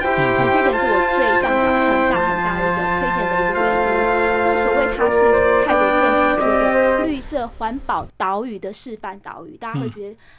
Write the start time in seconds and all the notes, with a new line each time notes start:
0.00 E4 G4 C5 G5
0.72 F4 A5
1.42 C4 E4 G5
2.13 F3 F4 A5
3.54 A3 F5
4.98 A#3 A#4 D5
5.31 C5
5.66 B3 D4 D5 G5
6.38 C4 G4 D#5
6.72 C5